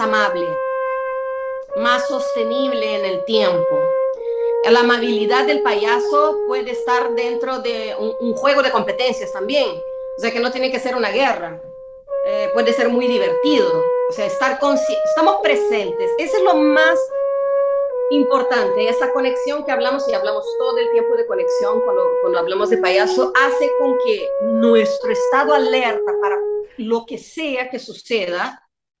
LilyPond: \new Staff \with { instrumentName = "horn" } { \time 4/4 \tempo 4 = 72 c''2 cis''2 | c''4 ais'4 gis'2 | ais'4 c''2.~ | c''2~ c''8 cis''4 b'8~ |
b'4 cis''8 dis''4 gis'8 ais'8 c''8~ | c''8 cis''4 b'2 cis''8~ | cis''8 ais'4 b'4. fis'4 | b'4 cis''4 b'8 a'8 gis'4 | }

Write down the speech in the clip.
amable, más sostenible en el tiempo la amabilidad del payaso puede estar dentro de un, juego de competencias también. O sea, que no tiene que ser una guerra. Eh, puede ser muy divertido. O sea, estar estamos presentes. Eso es lo más importante. Esa conexión que hablamos y hablamos todo el tiempo de conexión cuando, cuando hablamos de payaso, hace con que nuestro estado alerta para lo que sea que suceda